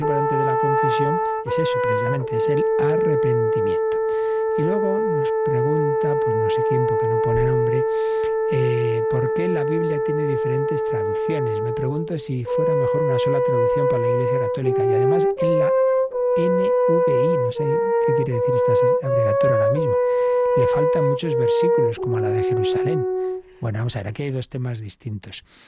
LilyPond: \new Staff \with { instrumentName = "horn" } { \time 4/4 \tempo 4 = 82 a'2 b'4 a'4~ | a'1~ | a'1~ | a'1~ |
a'4 b'2. | g'4 c''4 b'2 | ais'4 b'4 cis''4 b'4~ | b'4 ais'4 fis'2 | }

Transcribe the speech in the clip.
importante de la confesión es eso, precisamente, es el arrepentimiento. Y luego nos pregunta, pues no sé quién, porque no pone nombre, eh, ¿por qué la Biblia tiene diferentes traducciones? Me pregunto si fuera mejor una sola traducción para la Iglesia Católica y además en la NVI, no sé qué quiere decir esta abreviatura ahora mismo. Le faltan muchos versículos, como a la de Jerusalén. Bueno, vamos a ver, aquí hay dos temas distintos.